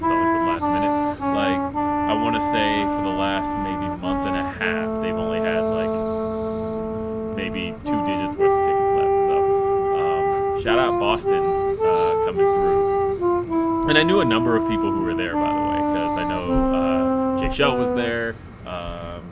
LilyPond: \new Staff \with { instrumentName = "saxophone" } { \time 4/4 \tempo 4 = 106 e'4 d'4 cis'4 d'4~ | d'2. cis'4 | a1~ | a4.~ a16 d'4 g'4~ g'16~ |
g'2~ g'8. f'4 g'16~ | g'8. a'4 g'4. f'8 e'16~ | e'2. d'4~ | d'4 c'2 b4 | }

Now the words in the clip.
selling to the last minute. Like I want to say for the last maybe month and a half, they've only had like maybe two digits worth of tickets left. So um, shout out Boston uh, coming through. And I knew a number of people who were there, by the way, because I know uh, Jay Shell was there, um,